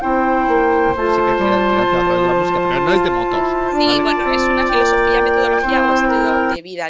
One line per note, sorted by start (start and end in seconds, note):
0.00 0.47 C4
0.00 0.94 E4
0.00 3.75 C5
0.00 0.94 G5
0.47 0.94 A#3
0.95 1.38 A3
0.95 5.64 F4
0.95 4.68 A5
1.38 1.85 G3
1.90 2.83 F3
2.83 3.29 F4
3.29 3.71 E4
3.71 4.18 D4
3.71 5.61 D5
4.24 4.71 C4
4.68 5.63 A#3
4.68 6.55 G5
5.61 6.56 C4
5.61 6.56 E4
5.61 6.08 C5
6.08 6.55 A#4